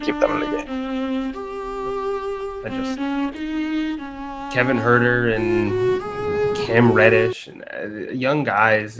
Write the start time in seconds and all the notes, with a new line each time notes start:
0.00 D4
0.66 C4
1.33 G4
2.68 C4
2.97 C#4
3.34 D#4
3.98 C#4
5.37 F4
5.66 F#4
6.00 G#4
6.67 F#4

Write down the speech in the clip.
keep them in the game? I just Kevin Huerter and Cam Reddish and uh, young guys.